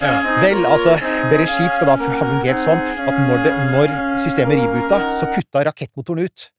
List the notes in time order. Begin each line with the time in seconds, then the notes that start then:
0.00 C#4 G#4 F5
0.23 C4 D#4 D#5
0.49 A#3 F4 A#4 C#5
0.99 C4 D#4 G#4 D#5
1.46 C#4 F5
1.98 A#3 A#4 F#5
2.45 C4 D#4 G#4
2.95 C#4 F5
3.47 C#3
3.93 C#4
4.43 A#3 A#4
4.90 D#3 F#5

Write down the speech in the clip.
Ja. Vel, altså, Bereshit skal da ha fungert sånn at når, det, når systemet reboota, så kutta rakettmotoren ut.